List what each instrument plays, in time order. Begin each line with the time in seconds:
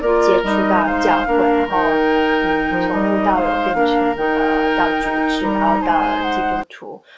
0.00 bassoon A#3, clarinet F4, oboe A#4, flute D5
0.43 bassoon G3, clarinet D#4, flute D#5
0.84 bassoon G#3, oboe C5, flute F5
1.26 bassoon A#3, clarinet D4, oboe A#4
1.67 bassoon D#3, clarinet D#4, flute G5
2.71 bassoon F3
2.91 bassoon G3, flute D#5
3.32 bassoon G#3, oboe C5, flute F5
3.74 bassoon A#3, clarinet D4, oboe A#4
4.16 bassoon D#3, clarinet D#4, flute G5
5.01 bassoon D#4
5.41 bassoon G3, flute A#5
5.81 bassoon G#3, oboe C5, flute G#5
6.22 flute F#5